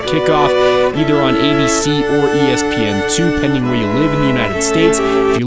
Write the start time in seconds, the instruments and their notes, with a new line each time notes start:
0.00 cello B3, viola F#4, violin B4 D5
0.92 cello C#4, viola E4, violin A4 E5
1.83 cello D4, viola D4, violin F#5
3.61 cello G#3, violin B4 E5
4.52 cello A3, viola C#4, violin A4
4.96 violin G4